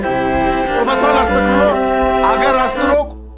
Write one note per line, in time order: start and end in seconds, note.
0.00 0.65 E4
0.00 0.85 G4
0.00 0.84 C5
0.06 0.46 C3
0.46 0.65 C4
0.65 0.84 A#3
0.65 0.85 D4
0.84 1.26 A3
0.84 1.25 C4
0.84 1.28 A4
0.84 1.69 F5
1.25 1.70 G3
1.25 1.67 D4
1.25 1.69 B4
1.69 2.75 C4
1.69 2.94 C4
1.69 2.53 G4
1.69 2.74 E5
2.57 2.75 C5
2.74 2.94 D4
2.74 2.94 B4
2.74 2.94 F5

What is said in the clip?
ቁርበቷን አስጠቅልሎ አገር አስጥሎ